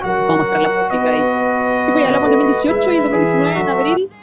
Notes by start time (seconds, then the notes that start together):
0.00 F#3 F#4 A#4 F#5
0.89 B3 B4 D#5
2.22 A3
2.67 G#3 E4 E5
3.11 E3 G#4
3.55 F#3 F#4 A4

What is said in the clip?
vamos a mostrar la música ahí. Sí, pues ya hablamos de 2018 y el 2019 en abril